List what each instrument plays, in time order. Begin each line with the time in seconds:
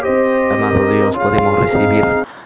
0.00 trombone G4, horn C5, trumpet D#5
0.07 tuba C4
0.59 horn A#4
1.12 tuba C#4, trombone F4, horn G#4
1.18 trumpet F5
1.70 tuba C4, trombone D#4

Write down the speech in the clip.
amado Dios, podemos recibir